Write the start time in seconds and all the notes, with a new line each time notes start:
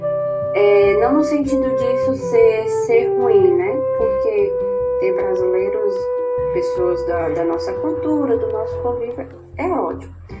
0.00 D5
1.46 C5
2.19 B4
2.56 A4
2.89 G4
3.66 C5
4.34 B4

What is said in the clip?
é, não no sentido disso ser, ser ruim, né? Porque ter brasileiros, pessoas da, da nossa cultura, do nosso convívio, é ótimo.